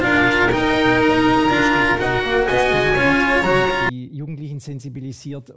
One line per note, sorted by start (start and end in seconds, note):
0.00 0.51 D4
0.00 0.49 F4
0.00 2.47 A#4
0.00 0.51 F5
0.51 1.49 D#4
0.51 1.48 D#4
0.51 1.00 G5
1.02 1.99 A#5
1.48 1.97 D4
1.48 1.98 F4
1.98 2.23 D#4
1.98 2.95 F#4
1.98 2.46 F#5
2.23 2.47 A#3
2.46 2.70 B3
2.46 2.93 D#5
2.46 3.42 G#5
2.70 2.94 G#3
2.93 3.42 C#4
2.93 3.44 F4
2.93 3.89 C#5
3.42 3.89 F#3
3.42 3.69 F#4
3.42 3.89 A#5
3.70 3.89 F4